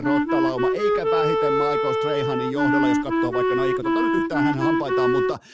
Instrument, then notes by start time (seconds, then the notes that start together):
clarinet
0.00 D4
0.25 E4
0.54 F#4
0.75 G#4
1.01 A4
2.53 D4
3.06 E4
3.29 F#4
3.80 E4
4.30 D4
4.57 E4
4.85 F#4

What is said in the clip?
rottalauma, eikä vähiten Michael Strahanin johdolla, jos katsoo vaikka, no ei katsota nyt yhtään hänen hampaitaan, mutta